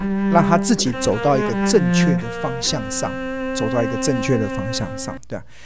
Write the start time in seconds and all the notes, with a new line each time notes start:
0.00 G3
0.92 C4
1.12 A#3
1.31 G#3
1.52 G3
1.75 F3
2.21 A#3
2.66 C4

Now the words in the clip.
让他自己走到一个正确的方向上。走到一个正确的方向上，对啊，